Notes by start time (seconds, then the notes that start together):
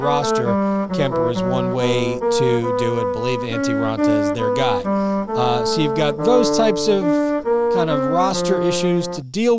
0.00 B3
0.21 A3
0.43 G3
0.89 F#3
1.09 E3
1.34 F#3
1.76 B2
2.20 A#3
2.61 B3
3.49 C#4
3.96 D4
4.37 B3
4.83 G3
5.26 A3
6.17 D3
6.99 D4
7.44 A#3
7.87 C4
8.31 F3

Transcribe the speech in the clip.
roster. Kuemper is one way to do it. I believe Antti Raanta is their guy. Uh, so you've got those types of kind of roster issues to deal